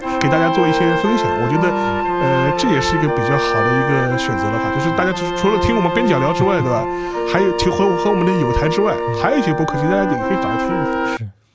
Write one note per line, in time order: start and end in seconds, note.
0.00 0.53 C4
0.00 1.02 E4
0.00 1.52 C5
0.00 1.02 G5
0.53 1.03 A#3
1.02 1.53 A3
1.02 4.07 F4
1.02 3.05 A5
1.52 2.04 G3
1.52 2.03 A#4
2.04 3.04 F3
2.04 2.55 C5
2.55 3.06 A4
3.04 4.06 A#3
3.04 4.08 D5
3.04 5.09 G5
4.07 5.09 C4
4.07 5.09 E4
4.07 7.11 C5
5.09 7.12 F3
5.09 9.67 F4
5.09 7.12 A5
7.11 9.68 A#3
7.11 10.16 D5
7.11 9.15 A#5
9.18 11.17 G5
9.67 10.18 B3
9.67 10.17 D4
10.16 11.17 C4
10.16 11.17 E4
10.16 10.67 C5
10.69 11.17 A#4